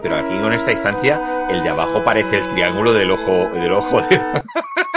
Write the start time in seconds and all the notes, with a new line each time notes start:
0.00 C#4 E4 A#4 E5
0.88 B3 D#4 B4 F#5
1.77 E3 E4 G#5
2.20 F#3
2.68 G#3
3.11 A3
3.53 B3 D#4 F#5
3.96 A4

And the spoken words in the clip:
Pero aquí con esta instancia, el de abajo parece el triángulo del ojo, del ojo de...